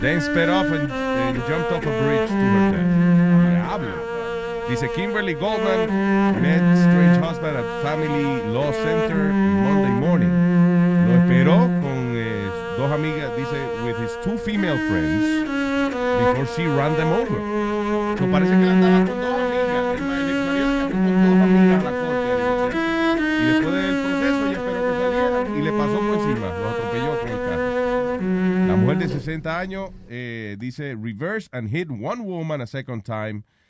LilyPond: \new Staff \with { instrumentName = "cello" } { \time 4/4 \tempo 4 = 66 d'4 c'8 ais8 a8 g8 f4 | ais2 a8 g8 f4 | ais4. a8 g4 f4~ | f4 ais2. |
dis'4 cis'8 b8 ais4 gis4 | fis4 b4 cis'4 fis4 | b4 e'8 dis'8 cis'4 b4 | gis4 ais4 b4 fis4 | }